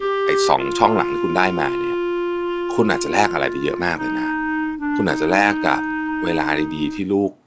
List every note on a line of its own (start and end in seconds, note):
0.00 0.55 G4
0.56 3.92 F4
3.95 4.78 D#4
4.78 5.04 D4
5.04 7.01 D#4